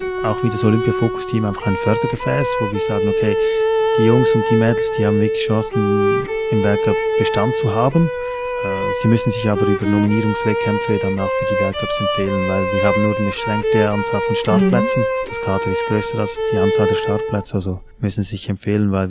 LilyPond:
\new Staff \with { instrumentName = "violin" } { \time 4/4 \tempo 4 = 110 fis'2. ais'4 | b'4 a'2.~ | a'2~ a'8 g'4 a'8~ | a'2~ a'8 b'4.~ |
b'4. g'8 dis'8 ais'4.~ | ais'8 c''4 d''4 c''4.~ | c''8 ais'8 a'8 ais'4 a'16 g'16 c''4 | ais'2 a'2 | }